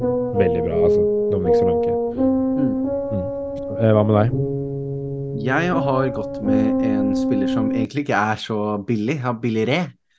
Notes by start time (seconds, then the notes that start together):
0.00 B3
0.34 A#3
0.69 G#3
1.44 A#3
2.17 C4
2.83 C#4
4.31 C#3
5.72 C#4
6.44 C4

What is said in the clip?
Veldig bra, altså. Dominic Solanke. Mm. Mm. Eh, hva med deg? Jeg har gått med en spiller som egentlig ikke er så billig, har billigere